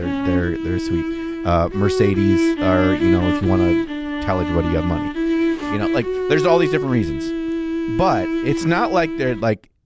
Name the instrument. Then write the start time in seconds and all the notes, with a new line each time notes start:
viola
0.02 C#4
0.42 E4
1.71 F#4
2.14 E4
2.56 D4
2.99 E4
3.19 D4
3.44 E4
3.87 D4
5.14 E4
5.60 D4
5.80 E4
6.01 F#4
6.88 E4